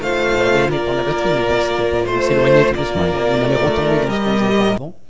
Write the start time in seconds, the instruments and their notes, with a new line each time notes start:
0.00 cello A3, viola F4, violin C5 F5
0.69 cello A#3, violin A#4 D5
2.05 cello A3, violin C5
2.74 cello A#3, violin A#4 D5
3.42 cello A3
4.07 cello G3, viola G4, violin D#5